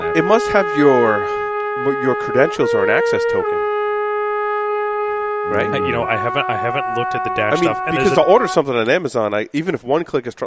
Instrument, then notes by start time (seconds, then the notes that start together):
trombone
0.00 G#4
2.59 A#4
3.43 G#4
6.01 F#4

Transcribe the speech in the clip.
that. It must have your your credentials or an access token, right? Uh, you know, I haven't I haven't looked at the dash I mean, stuff, and because there's to a, order something on Amazon, I even if one click is tr-